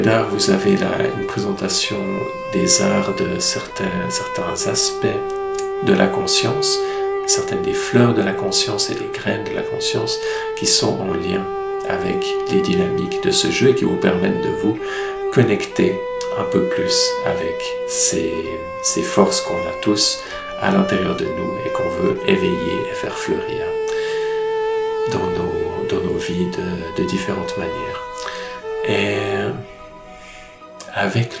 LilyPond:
\new Staff \with { instrumentName = "violin" } { \time 4/4 \tempo 4 = 65 g'2 c''2 | b'4 g'2.~ | g'2 a'2 | g'2. a'4 |
g'4 b'2. | c''2 d''4 c''4 | b'4 a'2.~ | a'4 b'2 a'8 g'8 | }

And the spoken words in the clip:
d'art, vous avez là une présentation des arts de certains, certains aspects de la conscience, certaines des fleurs de la conscience et des graines de la conscience qui sont en lien avec les dynamiques de ce jeu et qui vous permettent de vous connecter un peu plus avec ces, ces forces qu'on a tous à l'intérieur de nous et qu'on veut éveiller et faire fleurir dans nos, dans nos vies de différentes manières. Et avec